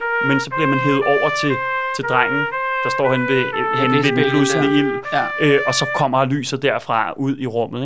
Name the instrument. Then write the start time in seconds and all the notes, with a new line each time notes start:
trumpet
0.00 A#4
0.51 C5
1.00 D5
1.49 C5
2.02 A#4
2.51 C5
3.03 B4
3.52 A4
4.02 G4
5.04 D5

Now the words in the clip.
men så bliver man hævet over til, til drengen, der står hen ved, hen ved den der. ild, Ja. øh, og så kommer lyset derfra ud i rummet.